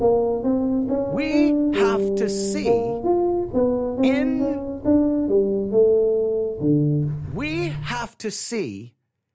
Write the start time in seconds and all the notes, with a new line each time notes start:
0.00 A#3
0.43 C4
0.88 C#4
1.30 D4
1.74 G3
2.64 A#3
3.03 F4
3.53 B3
3.97 C4
4.38 C#4
4.84 D4
5.28 G3
5.71 A3
6.60 D3